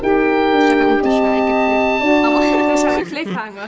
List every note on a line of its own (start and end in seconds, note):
0.00 0.51 D#4
0.00 2.00 G4
0.00 1.00 A#4
0.00 1.02 G5
0.51 1.01 D4
1.00 2.00 C4
1.00 2.00 D#5
1.00 3.00 A5
2.00 3.00 D4
2.00 3.00 F#4
2.00 3.00 D5